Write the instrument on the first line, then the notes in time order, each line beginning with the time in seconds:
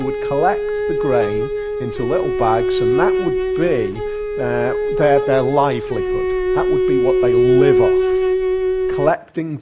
viola
0.00 G#4
1.95 F#4
3.95 G#4
5.89 F#4